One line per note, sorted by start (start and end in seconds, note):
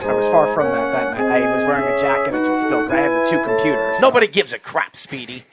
0.00 0.60 G#3
0.00 0.60 D#4
0.00 0.57 C5
0.00 0.57 G#5
0.57 1.17 A#3
0.57 1.16 C#4
0.57 1.14 C#5
0.57 1.16 F#5
1.14 1.74 C4
1.14 2.30 G#4
1.14 1.72 D#5
1.14 1.73 G#5
1.73 2.30 C#4
1.73 2.31 C#5
1.73 2.31 E5
2.30 2.87 D#4
2.30 2.88 F#4
2.30 2.60 B4
2.30 2.89 F#5
2.61 2.87 A4
2.87 4.02 E4
2.87 3.45 E4
2.87 3.44 B4
2.87 3.46 G#5
3.44 4.02 A3
3.44 4.01 C#5
3.44 4.02 A5